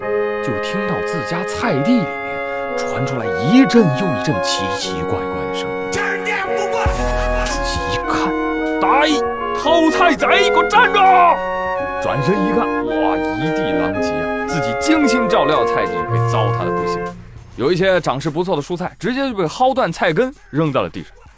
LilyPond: <<
  \new Staff \with { instrumentName = "trumpet" } { \time 4/4 \tempo 4 = 112 dis''2. f''4~ | f''2 fis''4 gis''4~ | gis''4 fis''2.~ | fis''4 gis''2 fis''4~ |
fis''4 cis''4 dis''4 f''4 | fis''4 ais''4 gis''2 | g''2 gis''4 f''4~ | f''8 dis''8 cis''8 c''8 cis''4 c''4 | }
  \new Staff \with { instrumentName = "horn" } { \time 4/4 c''2. cis''4~ | cis''2. dis''4 | cis''8 b'8 ais'2. | cis''4 dis''4 cis''8 b'8 ais'4~ |
ais'4. gis'8 fis'4 gis'4 | ais'8 b'8 cis''4.~ cis''16 b'16 ais'4~ | ais'4 dis''2 cis''4 | c''4 ais'8 a'8 ais'4 a'4 | }
  \new Staff \with { instrumentName = "trombone" } { \time 4/4 gis'1~ | gis'2 fis'2 | f'4 cis'2. | fis'2 f'2 |
dis'8 f'8 fis'8 f'8 dis'8 cis'8 b4 | cis'4 fis'4. f'4. | dis'4 ais'4 gis'2 | f'1 | }
  \new Staff \with { instrumentName = "tuba" } { \time 4/4 gis2. cis'4~ | cis'4 b4 ais4 c'4 | cis'4 fis2. | ais4 b4 cis'4 dis'4~ |
dis'4 ais4 b8 ais8 gis4 | fis2 cis'4 d'4 | dis'4. d'8 c'4 cis'4 | a4 ais4 ais,4 f4 | }
>>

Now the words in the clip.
就听到自家菜地里面传出来一阵又一阵奇奇怪怪的声音。仔细一看，呆，偷菜贼，给我站住！转身一看，哇，一地狼藉啊！自己精心照料的菜地被糟蹋的不行，有一些长势不错的蔬菜直接就被薅断菜根扔在了地上。